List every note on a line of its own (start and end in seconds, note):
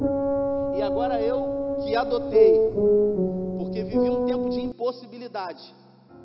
0.00 2.31 C#4
2.31 2.71 A3
2.75 3.15 G#3
3.15 3.92 F#3
3.92 4.71 B3